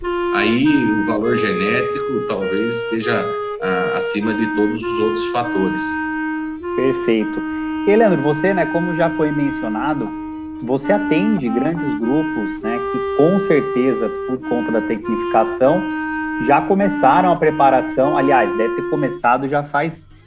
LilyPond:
\new Staff \with { instrumentName = "clarinet" } { \time 4/4 \tempo 4 = 100 f'4 dis'4 gis'2 | ais'4 gis'4 ais'4 dis'4 | f'4 dis'2 f'4 | dis'1~ |
dis'2 d'4 c'8 d'8 | dis'4 g'2. | dis'4 f'4 dis'2 | d'4 dis'4 f'2 | }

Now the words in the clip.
Aí o valor genético talvez esteja ah, acima de todos os outros fatores. Perfeito. E, Leandro, você, né, como já foi mencionado, você atende grandes grupos, né, que com certeza, por conta da tecnificação, já começaram a preparação, aliás, deve ter começado já faz